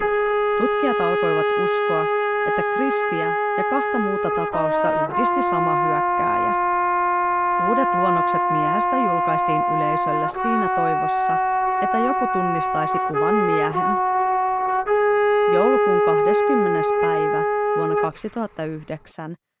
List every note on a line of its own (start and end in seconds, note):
0.00 4.53 G#4
4.53 5.09 D#4
5.09 10.33 F4
10.34 13.14 F#4
13.14 13.70 G#4
13.73 14.86 F#4
14.86 18.12 G#4